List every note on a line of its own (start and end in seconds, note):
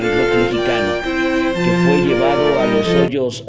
0.00 0.28 D4
0.00 1.03 F4
0.00 0.50 A4
0.00 0.51 F5
0.28 0.51 C4
0.50 1.03 A#3
0.50 1.02 D5
0.50 1.54 G5
1.04 1.54 C4
1.04 1.54 E4
1.04 2.06 C5
1.54 2.05 F3
1.54 2.54 F4
1.54 2.05 A5
2.07 2.33 A#3
2.07 2.84 A#4
2.07 2.58 D5
2.35 2.58 A3
2.54 2.84 G3
2.54 2.80 D#4
2.54 3.08 D#5
2.84 3.08 F3
2.84 3.08 F4
2.84 3.08 A4